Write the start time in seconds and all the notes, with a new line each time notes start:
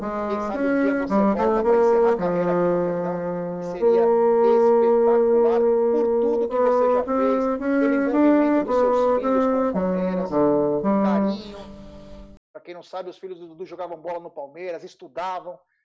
0.00 G#3
0.53 C#4
1.09 G3
1.37 A3
1.63 A#3
2.17 F3
3.79 A#3
6.49 B3
7.06 C4
7.59 C#4
8.11 D4
8.66 B3
9.21 C4
9.73 F#3
10.29 D3
10.82 G3